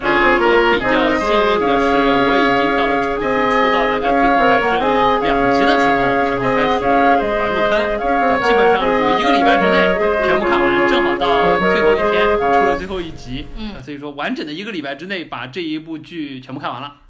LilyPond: <<
  \new Staff \with { instrumentName = "flute" } { \time 4/4 \tempo 4 = 150 cis''2 dis''2 | f''1 | gis''2 f''4. fis''8 | gis''4 f''2. |
gis''8 fis''8 f''4 dis''2 | f''4 fis''4 gis''8 fis''8 f''4 | dis''2 cis''2 | f''4 dis''2 f''4 | }
  \new Staff \with { instrumentName = "oboe" } { \time 4/4 gis'4 ais'4 gis'8 ais'8 c''4 | cis''1 | dis''2 cis''2 | dis''4 cis''2. |
dis''4 cis''4 c''2 | cis''2 dis''4. cis''8~ | cis''4 c''4 gis'2 | cis''2 c''4 cis''4 | }
  \new Staff \with { instrumentName = "clarinet" } { \time 4/4 f'2 dis'4 gis'4~ | gis'1~ | gis'2. ais'4 | gis'1~ |
gis'1~ | gis'4 ais'4 gis'4. ais'16 b'16 | ais'4 gis'8 fis'8 f'2 | gis'4 ais'4 gis'2 | }
  \new Staff \with { instrumentName = "bassoon" } { \time 4/4 cis'8 c'8 ais4 c'4 gis4 | cis'1 | c'2 cis'4 c'8 ais8 | c'4 cis'2. |
c'4 cis'4 gis2 | cis'8 c'8 ais4 c'4 cis'4 | fis4 gis4 cis2~ | cis8 f8 fis8 dis8 gis4 cis4 | }
>>